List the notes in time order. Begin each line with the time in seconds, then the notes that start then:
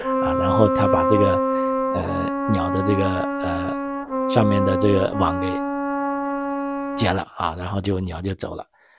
0.00 C4
2.05 C#4
4.07 C4
5.09 C#4